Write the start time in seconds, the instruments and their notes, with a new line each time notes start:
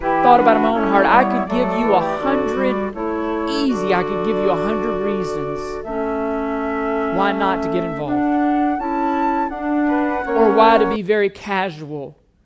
0.00 bassoon E3, clarinet E4, flute G4 B4
0.34 clarinet D4, flute F#4
0.70 bassoon A3, clarinet C#4, flute E4 C#5
1.09 bassoon G3, clarinet B3
1.45 bassoon F#3, clarinet A3, flute A4 D5
1.81 bassoon E3
2.00 flute G4
2.17 bassoon D3, clarinet F#4, flute A4
2.54 bassoon G3
2.94 bassoon A3, clarinet E4, flute C#5
3.65 bassoon D3, clarinet F#4, flute D5
5.83 bassoon A3, clarinet C#4, flute E5
8.04 clarinet D4, bassoon D4, flute F#5
8.78 bassoon C#4, clarinet E4, flute A5
9.49 bassoon D4, clarinet D4, flute F#5
9.87 flute B4
10.23 bassoon A#3, clarinet C#4, flute C#5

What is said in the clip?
thought about my own heart, I could give you a hundred easy, I could give you a hundred reasons why not to get involved. Or why to be very casual